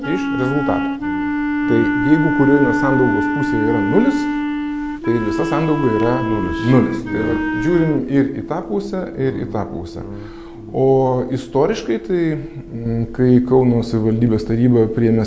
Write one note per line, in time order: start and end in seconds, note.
0.00 0.99 C#4
0.99 4.99 D4
5.01 7.01 E4
7.03 7.98 D#4
7.98 14.98 E4